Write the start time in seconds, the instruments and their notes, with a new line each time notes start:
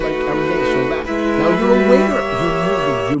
0.00 cello A3, viola D#4, violin F#4 B4
1.04 cello G#3, viola E4, violin B4 E5
1.58 cello G3, viola F#4
2.09 cello A#3, viola G4, violin C#5